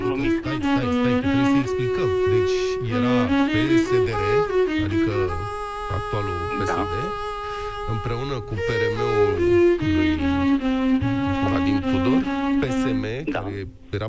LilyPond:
\new Staff \with { instrumentName = "viola" } { \time 4/4 \tempo 4 = 147 fis'8 e'8 dis'8 cis'8 b4 cis'4 | fis'2. b4 | cis'8 dis'8 e'8 fis'8 gis'4 fis'8 dis'8 | e'8 fis'8 gis'2.~ |
gis'1~ | gis'4 ais'4 gis'4 f'4 | dis'4 cis'4 c'4 cis'4~ | cis'4 c'4 cis'4 c'4 | }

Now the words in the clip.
adică, numit... Stai, stai, stai, că trebuie să explicăm. Deci era PSDR, adică actualul PSD, da. împreună cu PRM-ul lui Vadim Tudor, PSM, da. care era